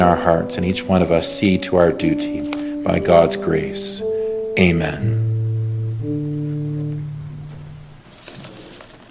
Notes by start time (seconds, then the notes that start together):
0.00 B3
0.99 C#4
1.98 D4
2.99 G3
3.98 A3
5.00 A2
6.00 D3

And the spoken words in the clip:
our hearts and each one of us see to our duty by God's grace. Amen.